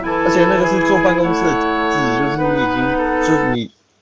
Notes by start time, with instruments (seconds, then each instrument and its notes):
0.00 bassoon E3, clarinet E4, oboe A4, flute G#5
0.62 oboe G#4
1.22 bassoon A3, oboe C#5, flute F#5
2.37 bassoon B3, clarinet D#4, oboe B4
2.97 oboe A4